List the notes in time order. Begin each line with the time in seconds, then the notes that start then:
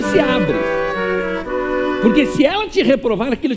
0.00 G3 D4 B4
0.26 F#3
0.47 E3 G4 C#5
0.94 F#3 F#4 A#4
1.21 E4
1.42 B3 D4 F#4 B4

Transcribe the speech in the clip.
se abre, porque se ela te reprovar, aquilo